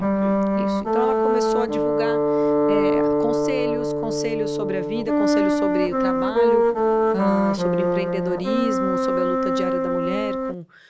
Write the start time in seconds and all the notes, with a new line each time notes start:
0.00 G3
0.83 A3
1.67 D3
5.05 D4
5.90 C4
6.33 A#3
6.73 A3
7.16 G3
7.56 F3
8.43 C4